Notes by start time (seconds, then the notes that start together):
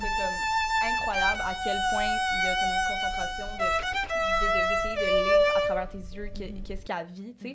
0.00 A5
1.13 G5
1.34 F#5
3.58 E5
3.82 F#5
3.93 G5
4.09 E5
4.95 D5